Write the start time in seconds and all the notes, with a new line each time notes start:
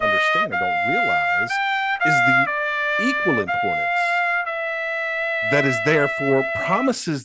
0.00 D#5
0.51 F5
1.49 G5
2.00 F5
2.46 D5
3.47 F5
4.45 E5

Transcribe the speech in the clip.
understand and don't realize is the equal importance that is there for promises